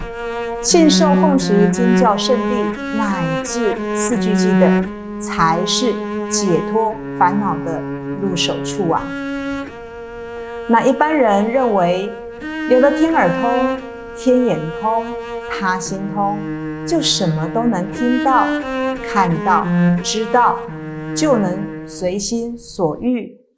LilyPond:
\new Staff \with { instrumentName = "cello" } { \time 4/4 \tempo 4 = 87 ais4 fis4 f8 fis8 gis4 | cis'8 c'8 ais8 gis8 fis4 gis4~ | gis2 cis2~ | cis4 cis'4 ais2~ |
ais2 dis'4 c'4 | ais2. dis4~ | dis2 dis'8 d'8 c'8 ais8 | gis8 f8 ais4 dis2 | }